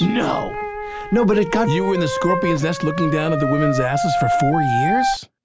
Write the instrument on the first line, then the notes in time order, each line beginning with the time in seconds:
flute
0.00 G#4
1.29 A#4
1.93 C5
2.60 C#5
3.22 D#5
3.87 F5
4.51 G5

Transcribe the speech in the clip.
No. No, but it got You were in the scorpion's nest looking down at the women's asses for four years?